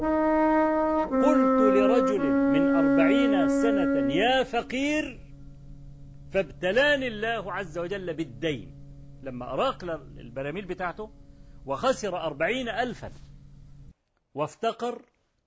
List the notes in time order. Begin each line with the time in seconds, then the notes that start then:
0.00 D#4
1.10 C4
2.16 C#4
4.27 C#3